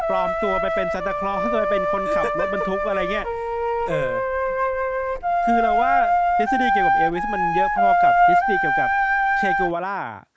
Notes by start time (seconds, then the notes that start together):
0.00 E5
0.98 D5
3.24 A#4
3.89 C5
5.21 F5
6.45 G5
7.13 G#5
7.76 F5
8.40 G5